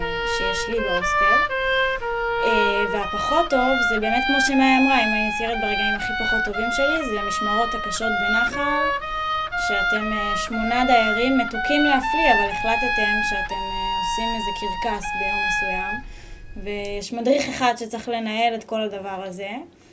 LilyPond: \new Staff \with { instrumentName = "oboe" } { \time 4/4 \tempo 4 = 120 ais'4. c''8 d''4 c''4 | ais'2 dis''4 f''4 | g''4 gis''2 g''4 | fis''4 f''4 dis''2 |
f''4 cis''4 dis''4 f''4 | dis''4 f''2 fis''4 | a''4 gis''2 ais''4~ | ais''2 gis''2 | }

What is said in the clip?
שיש לי בהוסטל. אה, והפחות טוב, זה באמת כמו שמאיה אמרה, אם אני נזכרת ברגעים הכי פחות טובים שלי, זה המשמרות הקשות בנחל, שאתם אה, שמונה דיירים מתוקים להפליא, אבל החלטתם שאתם אה, עושים איזה קרקס ביום מסוים, ויש מדריך אחד שצריך לנהל את כל הדבר הזה,